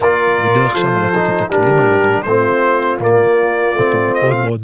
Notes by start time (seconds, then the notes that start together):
0.00 A#3 F4 A#4 D5
0.73 F3 A4 C5
1.14 D#4
1.49 G3 D4 G4 A#4
2.22 A3 C4 F4 C5
2.99 A#3 D5
3.73 A3 C4
4.14 D#5
4.30 F5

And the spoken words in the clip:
ודרך שם לתת את הכלים האלה, אז אני, אני, אני עוד פעם מאוד מאוד